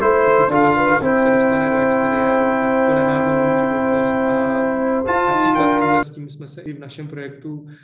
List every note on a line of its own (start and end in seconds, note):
0.00 0.47 A3
0.00 0.50 E4
0.00 0.51 C5
0.47 0.97 D4
0.47 1.01 F4
0.47 0.76 A4
0.54 1.04 F5
0.76 1.01 B4
1.00 5.04 C4
1.00 5.05 E4
1.00 5.55 C5
1.00 5.06 G5
5.06 6.03 F4
5.06 5.30 F4
5.06 5.55 A5
5.30 5.55 D#4
5.55 6.03 D4
5.55 6.03 A#4
5.55 5.80 G5
5.81 6.03 F5